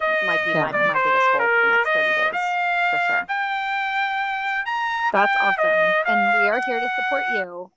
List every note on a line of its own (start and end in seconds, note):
0.00 0.68 D#5
0.71 0.94 D5
0.94 1.39 C5
1.39 1.85 A#4
1.85 2.31 D#5
2.33 3.26 F5
3.28 4.65 G5
4.65 5.12 A#5
5.15 5.57 G5
5.57 6.04 D#5
6.05 6.51 F5
6.51 7.44 F#5